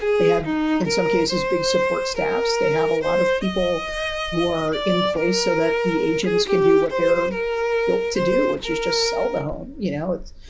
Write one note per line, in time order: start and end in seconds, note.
0.00 0.43 G#4
0.44 0.84 D#4
0.84 1.28 A#4
1.28 2.14 C5
2.14 3.01 A#4
3.01 3.41 C5
3.41 4.70 D#5
4.72 5.15 D5
5.15 6.23 A#4
6.24 6.46 G#4
6.47 6.90 G4
6.90 7.30 C5
7.30 8.14 A#4
8.14 8.57 C5
8.63 9.49 A#4